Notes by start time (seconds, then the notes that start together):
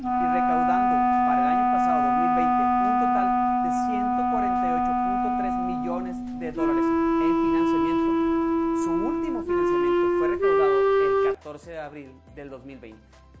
0.00 B3
6.55 E4
9.45 F4
10.39 G4